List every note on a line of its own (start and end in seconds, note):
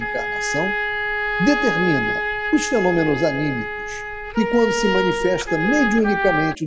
0.00 4.34 G#4
4.34 5.43 A#4
5.46 6.00 G#4
6.03 6.55 G4